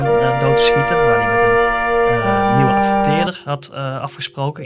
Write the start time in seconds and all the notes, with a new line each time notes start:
0.00 A#3 A#4 D5 F5
2.19 G3 G5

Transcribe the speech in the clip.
dood te schieten. Waar hij met een eh, nieuwe adverteerder had eh, afgesproken.